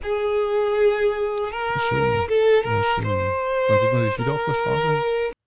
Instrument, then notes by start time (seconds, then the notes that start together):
violin
0.02 G#4
1.52 A#4
2.28 A4
2.63 A#4
3.03 C5
4.17 A#4